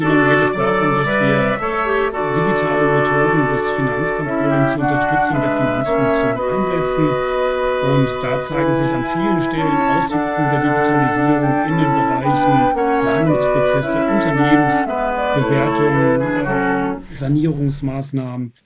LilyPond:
<<
  \new Staff \with { instrumentName = "flute" } { \time 4/4 \tempo 4 = 113 d''2 e''2 | d''1 | e''4 fis''4 e''2 | dis''1 |
gis''2 a''4 fis''4~ | fis''4. g''8 a''4 g''4 | fis''8 e''8 d''4 e''4 fis''4 | e''8 d''8 cis''4 b'4 a'4 | }
  \new Staff \with { instrumentName = "oboe" } { \time 4/4 a'4 d''2 cis''4 | a'1~ | a'8 g'8 fis'4 b'4 cis''4 | b'1~ |
b'2 cis''4 a'4~ | a'2. b'4 | cis''4 b'4. a'4. | b'4. a'4 gis'8 fis'4 | }
  \new Staff \with { instrumentName = "clarinet" } { \time 4/4 fis'4 a'4 b'4 a'8 g'8 | fis'1 | e'4 d'2 cis'4 | fis'1 |
e'2. d'4~ | d'2 e'4 d'4 | cis'4 fis'4 e'4 d'8 cis'8 | b4 e'4. d'8 cis'4 | }
  \new Staff \with { instrumentName = "bassoon" } { \time 4/4 d'4 fis4 g4 a4 | d1 | cis'4 d'4 gis4 ais4 | b1 |
e4 e'4 cis'4 d'4 | d4 d'4 cis'4 b4 | ais4 b4 cis'4 d'4 | gis4 a4 e4 fis4 | }
>>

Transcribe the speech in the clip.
genommen geht es darum, dass wir digitale Methoden des Finanzcontrolling zur Unterstützung der Finanzfunktion einsetzen. Und da zeigen sich an vielen Stellen Auswirkungen der Digitalisierung in den Bereichen Planungsprozesse, Unternehmensbewertungen, äh, Sanierungsmaßnahmen,